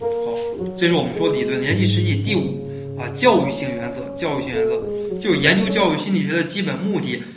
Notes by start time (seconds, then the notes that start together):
0.00 A#3
0.58 F#3
1.13 G#3
1.68 G#2
2.26 C#3
3.38 C#4
4.52 A3
4.81 G#3
5.08 F#3
5.66 C#4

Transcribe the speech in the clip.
好，这是我们说理论联系实际第五啊，教育性原则，教育性原则就是研究教育心理学的基本目的。